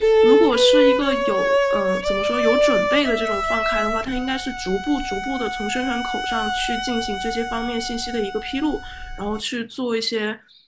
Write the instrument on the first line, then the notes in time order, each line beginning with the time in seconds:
violin
0.00 A4
0.53 B4
1.01 C#5
2.02 D5
3.03 E5
4.07 F#5